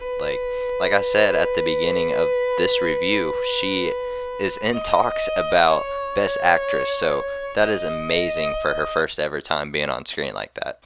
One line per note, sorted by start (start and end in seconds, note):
0.00 4.71 B4
4.71 5.66 D#5
5.67 7.57 C#5
7.61 9.02 D#5